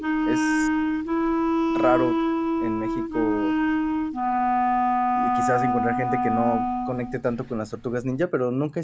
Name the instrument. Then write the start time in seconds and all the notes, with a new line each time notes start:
clarinet
0.00 D#4
1.04 E4
3.09 D#4
4.12 B3